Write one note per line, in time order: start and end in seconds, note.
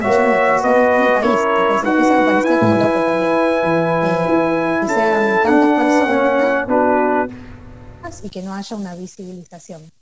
0.00 0.63 A#3
0.00 1.23 F#4
0.00 0.61 C#5
0.00 0.61 E5
0.61 1.23 B3
0.61 1.20 B4
0.61 1.22 D#5
1.20 1.82 C#4
1.20 1.83 E4
1.20 1.81 A#4
1.20 1.82 C#5
1.82 2.42 D#4
1.82 2.44 F#4
1.82 4.85 B4
1.82 2.44 F#5
2.42 3.62 E4
2.42 5.47 E4
2.42 4.86 G#5
3.62 4.23 E3
4.27 4.86 E4
4.86 5.45 C#4
4.86 5.78 A4
4.86 5.46 A5
5.45 6.05 D4
5.45 6.07 D4
5.45 6.67 F#5
5.78 6.08 B4
6.05 6.66 A#3
6.05 6.67 C#4
6.05 6.68 C#5
6.67 7.28 B3
6.67 7.28 D4
6.67 7.30 F#4
6.67 7.29 B4